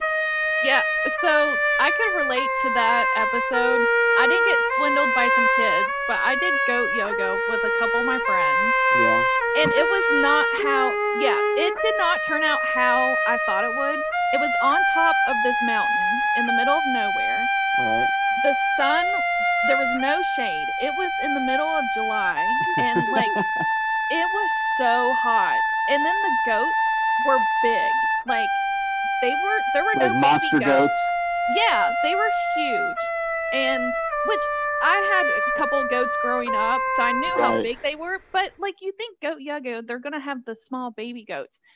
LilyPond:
\new Staff \with { instrumentName = "trumpet" } { \time 4/4 \tempo 4 = 51 dis''4 d''4 c''4 ais'4 | c''4 cis''4 ais'4 c''4 | ais'4 gis'4 dis''2 | f''8 g''8 gis''4 g''2 |
f''4 g''2 a''4~ | a''1 | g''2 f''2 | e''4 d''2 c''4 | }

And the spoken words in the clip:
yeah. So I could relate to that episode. I didn't get swindled by some kids, but I did goat yoga with a couple of my friends. Yeah, And it was not how, yeah, it did not turn out how I thought it would. It was on top of this mountain in the middle of nowhere. right. The sun, there was no shade. It was in the middle of July. And like, it was so hot. And then the goats were big. Like they were there were no like baby monster goats. yeah they were huge. And which i had a couple goats growing up so i knew how big they were. But like you think goat yoga they're gonna have the small baby goats.